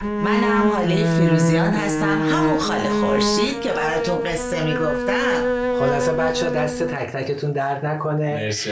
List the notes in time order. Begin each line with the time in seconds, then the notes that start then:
0.01 G#3
0.85 E3
1.75 D#3
2.62 G#3
3.50 A#3
4.36 B3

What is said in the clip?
منم حاله فیروزیان هستم همون خاله خورشید که براتون قصه می‌گفتم. خلاصه بچه ها دست تک تکتون درد نکنه.